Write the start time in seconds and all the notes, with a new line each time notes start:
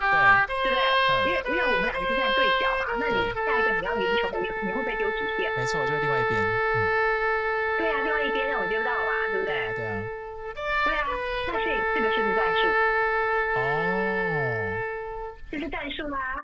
0.00 G4
0.48 C5
1.44 B4
1.93 C5
2.87 A#4
3.34 A4
3.84 A#4
4.33 A4
10.55 D5
11.07 B4
11.52 A4